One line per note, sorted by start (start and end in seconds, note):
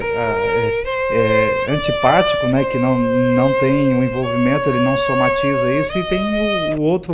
0.00 0.84 A#4
0.84 1.67 C5
1.67 2.52 D5
2.56 4.23 C5
4.23 5.89 C#5
5.89 6.74 D#5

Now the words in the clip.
é, é, antipático, né? que não, não tem o envolvimento, ele não somatiza isso, e tem o, o, outro